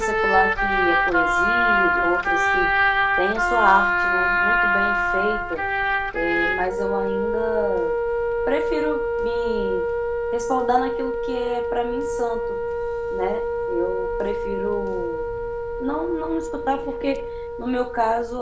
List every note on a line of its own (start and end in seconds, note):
0.00 0.56 A4
0.56 1.12 G4
1.12 2.23 F4
2.24 3.35 G4
3.35 5.56 F4
5.56 6.12 G4
6.14 6.67 G#4
6.67 18.34 A#4